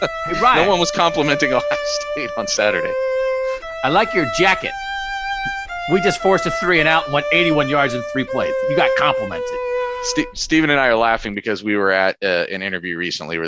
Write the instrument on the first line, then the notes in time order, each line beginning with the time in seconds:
violin
0.00 E5
0.54 D5
2.56 C5
3.61 E5
4.64 G5
5.68 F5
6.19 E5
6.74 D5
8.27 C5
9.30 B4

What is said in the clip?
Hey Ryan. No one was complimenting Ohio State on Saturday. I like your jacket. We just forced a three and out and went 81 yards in three plays. You got complimented. St- Stephen and I are laughing because we were at uh, an interview recently where